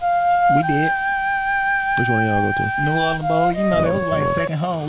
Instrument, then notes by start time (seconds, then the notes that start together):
flute
0.00 F5
0.62 G5
3.20 F5
3.53 D#5
3.84 C#5